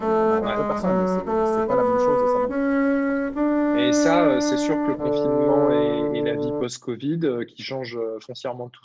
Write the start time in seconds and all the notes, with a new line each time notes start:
0.00 A3
0.41 G#3
0.81 F#3
1.25 A3
1.67 B3
2.48 C#4
3.34 D4
4.97 D3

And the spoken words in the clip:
Mais on a rencontré personne et c'est pas la même chose et ça manque. Et ça, c'est sûr que le confinement et, la vie post-Covid qui change foncièrement tout